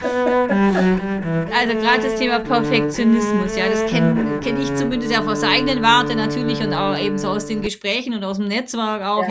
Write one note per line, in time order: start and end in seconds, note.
0.01 0.49 B3
0.49 0.73 G3
0.73 0.97 F#3
0.98 1.23 G3
1.23 1.47 E3
1.47 2.44 A3
2.44 2.94 D3
2.97 3.46 G#3
3.46 3.91 A3
3.91 4.16 E3
4.21 4.42 D3
4.42 4.91 C#3
4.93 7.63 D3